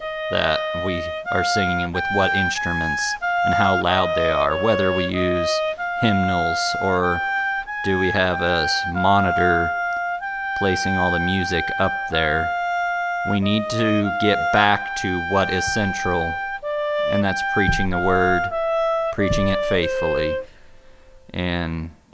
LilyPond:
\new Staff \with { instrumentName = "clarinet" } { \time 4/4 \tempo 4 = 94 dis''2 f''4 g''4 | gis''4 f''4 dis''4 cis''4 | dis''4 f''2 g''4 | gis''4 g''4 f''2 |
g''2. f''4~ | f''4 dis''4 f''4 g''4~ | g''2 d''4 g''4 | f''4 e''4 d''4 c''4 | }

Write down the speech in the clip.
that we are singing and with what instruments and how loud they are, whether we use hymnals or do we have a monitor placing all the music up there. We need to get back to what is central, and that's preaching the word, preaching it faithfully, and